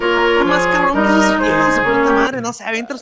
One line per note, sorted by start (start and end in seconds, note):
0.00 0.43 A#3
0.00 0.91 F4
0.00 0.45 A#4
0.00 0.89 C#5
0.43 0.89 F3
0.43 0.92 G#4
0.92 1.37 G3
0.92 1.83 D#4
0.92 1.39 A#4
0.92 1.38 D#5
1.37 1.83 G#3
1.37 2.07 G#4
1.37 1.83 C5
1.83 2.27 A#3
1.83 2.27 C#4
1.83 2.27 C#5
2.07 2.27 G4